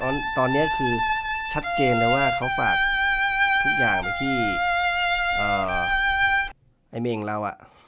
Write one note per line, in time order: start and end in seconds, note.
0.00 1.62 A5
1.63 2.41 F5
2.41 4.02 G5
4.02 5.65 F5
5.68 6.49 G5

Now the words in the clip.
ตอนนี้คือชัดเจนเลยว่าเขาฝากทุกอย่างไปที่เอ่อไอเมงเราอะ